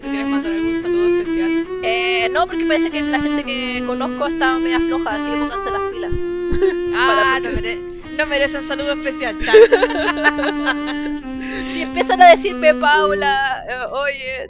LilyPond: \new Staff \with { instrumentName = "viola" } { \time 4/4 \tempo 4 = 144 cis'4 e'4 f'4 e'4 | fis'2 e'4 d'4~ | d'16 b2 e'4.~ e'16~ | e'16 d'4 g'4 f'4.~ f'16~ |
f'2.~ f'16 dis'8.~ | dis'2.~ dis'16 d'8.~ | d'2. c'4~ | c'2 b4 g4 | }